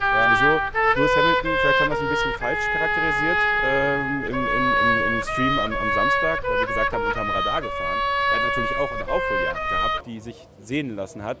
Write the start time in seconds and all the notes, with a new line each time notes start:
0.00 G4
0.73 A4
0.95 B4
1.44 C5
1.89 A#4
2.40 G#4
4.31 C#5
5.25 D#5
5.69 C#5
6.43 B4
6.66 C#5
6.92 A#4
7.14 D#5
7.61 C#5
9.06 C5
9.54 D#5